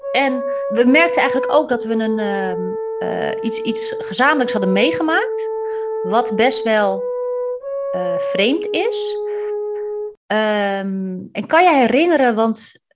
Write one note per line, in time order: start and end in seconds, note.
0.00 0.80 C#5
0.80 1.65 B4
1.68 4.22 A4
4.22 5.05 B4
5.05 6.74 A4
6.76 7.60 B4
7.60 8.43 C#5
8.43 10.12 G#4